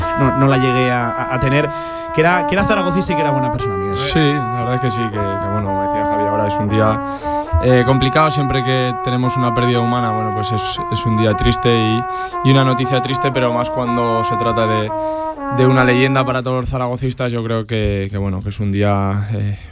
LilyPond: \new Staff \with { instrumentName = "trombone" } { \time 4/4 \tempo 4 = 117 e'4 fis'4 e'2~ | e'8 d'8 cis'4 d'4 g'4 | fis'2 e'4 d'4~ | d'4 cis'4 d'8 e'8 fis'4~ |
fis'2 f'4 fis'4~ | fis'4 f'4 fis'2 | f'4 fis'8 f'8 dis'4 f'4~ | f'4 dis'4 cis'2 | }